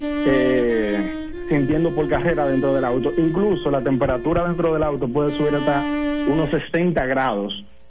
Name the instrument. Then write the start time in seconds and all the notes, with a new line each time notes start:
viola
0.01 D4
0.69 D#4
1.32 F4
5.26 D4